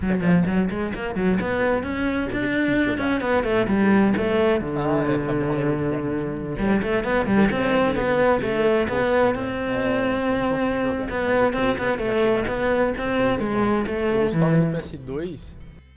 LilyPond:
\new Staff \with { instrumentName = "cello" } { \time 4/4 \tempo 4 = 130 fis8 f8 fis8 gis8 ais8 fis8 b4 | cis'4 d'4. cis'8 b8 a8 | g4 a4 d2~ | d2~ d16 g8 a8 b8 g16~ |
g16 c'4 b4 a4 b8.~ | b16 c'2.~ c'8. | b4 c'8 b8 a4 b4 | c'4 gis4 a4 e4 | }